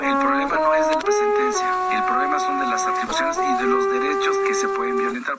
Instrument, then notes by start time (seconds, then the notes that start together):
trombone
0.00 C#4
0.53 D#4
1.03 G#4
1.54 F#4
3.10 E4
3.36 F#4
3.60 G4